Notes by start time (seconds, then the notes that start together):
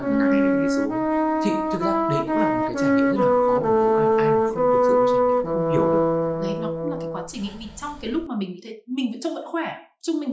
0.00 C#4
0.88 D#4
1.79 E4
2.26 D#4
2.74 C#4
3.15 B3
3.62 A3
4.54 B3
5.43 E3